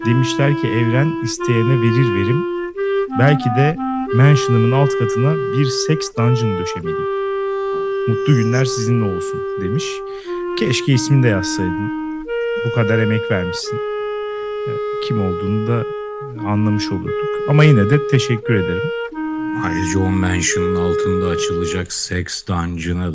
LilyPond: \new Staff \with { instrumentName = "clarinet" } { \time 4/4 \tempo 4 = 88 e'2 f'2 | g'8 c'8 b8 c'8 g'2~ | g'4 a'4 g'2~ | g'2. f'4 |
dis'2 ais'2 | gis'1 | dis'4 gis'2 ais'4 | dis'2 gis'2 | }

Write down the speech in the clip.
demişler ki evren isteyene verir verim. Belki de mansion'ımın alt katına bir seks dungeon döşemeliyim. Mutlu günler sizinle olsun demiş. Keşke ismini de yazsaydın. Bu kadar emek vermişsin. Ee, kim olduğunu da anlamış olurduk. Ama yine de teşekkür ederim. Ayrıca o Mansion'ın altında açılacak Sex Dungeon'a